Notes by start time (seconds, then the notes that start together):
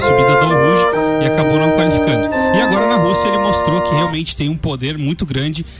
0.00 A3 F4 C5 F5
0.46 A#3 A#4 D5
0.92 D#3 D#4 G5
1.42 D#4
1.86 D4
2.31 C4 C5 A5
2.73 A#3 F4 D5 A#5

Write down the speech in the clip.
subida do Rouge e acabou não qualificando. E agora na Rússia ele mostrou que realmente tem um poder muito grande.